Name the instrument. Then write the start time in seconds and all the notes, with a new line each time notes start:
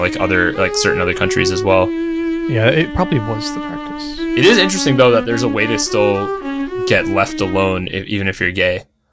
viola
0.00 D#4
0.54 G#4
1.11 F#4
1.67 E4
2.78 D4
4.17 E4
4.46 D4
4.72 C#4
5.01 B3
5.27 C#4
5.58 D4
5.86 F#4
6.14 G4
6.41 C#4
6.67 F#4
6.99 E4
7.24 D#4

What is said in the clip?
like other, like certain other countries as well. Yeah, it probably was the practice. It is interesting though that there's a way to still get left alone if, even if you're gay